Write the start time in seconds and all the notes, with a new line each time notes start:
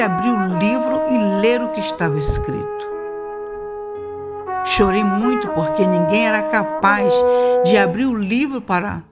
0.00 F#4
0.50 D#4
1.98 G#4
4.46 F#4
5.23 G#4
5.46 D#4
6.84 C#4
6.96 B3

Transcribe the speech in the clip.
abrir o livro e ler o que estava escrito. Chorei muito porque ninguém era capaz de abrir o livro para